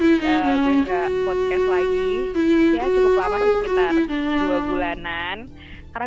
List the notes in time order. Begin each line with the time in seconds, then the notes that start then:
0.00 E4
0.19 D#4
0.41 C#4
0.86 F#4
2.34 E4
2.81 F#4
3.22 G#4
3.66 F#4
3.89 E4
4.08 D4